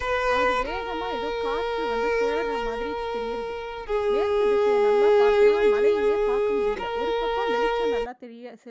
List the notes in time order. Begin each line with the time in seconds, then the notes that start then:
0.00 B4
0.65 A#4
3.86 G#4
6.78 A#4